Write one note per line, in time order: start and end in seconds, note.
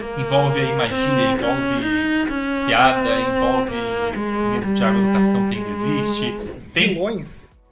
0.00 0.90 A#3
0.90 1.36 C4
1.41 1.82 C#4
1.82 2.28 D#4
2.28 2.74 C#4
2.75 3.67 C4
3.67 4.13 A#3
4.15 4.61 G#3
4.64 5.53 G3
5.53 6.46 G#3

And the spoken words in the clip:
Envolve aí magia, envolve piada, envolve medo de água do cascão que ainda existe. Tem... Vilões?